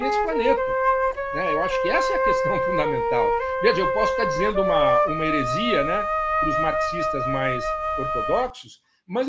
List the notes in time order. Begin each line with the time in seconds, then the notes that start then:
0.00 G#4
0.30 A#4
0.57 C5
1.15 C#5
1.71 C5
2.83 A#4
3.39 C5
4.54 D5
5.06 D#5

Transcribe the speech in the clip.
nesse planeta. Né? Eu acho que essa é a questão fundamental. Veja, eu posso estar dizendo uma, uma heresia né, para os marxistas mais ortodoxos, mas